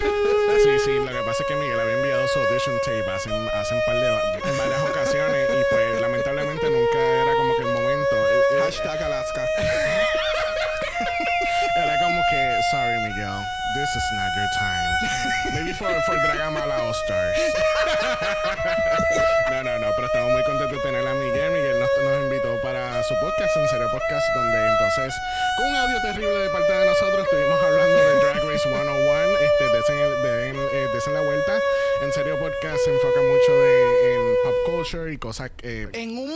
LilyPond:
\new Staff \with { instrumentName = "violin" } { \time 4/4 \tempo 4 = 55 gis'4 cis''2 dis''4 | cis''2 ais'4 cis''4 | dis''2 f''2 | fis''2~ fis''8 e''8 dis''4~ |
dis''4 e''4 dis''4 cis''4~ | cis''4 dis''4 e''4 fis''4 | d''4 cis''4 d''2 | cis''2 b'2 | }